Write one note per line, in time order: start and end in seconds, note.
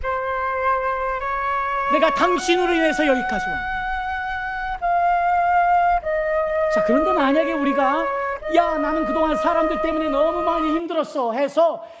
0.02 1.20 C5
1.20 2.37 C#5
2.37 4.77 F#5
4.80 6.00 F5
6.02 7.17 D#5
7.17 8.37 C#5
8.41 10.79 D#5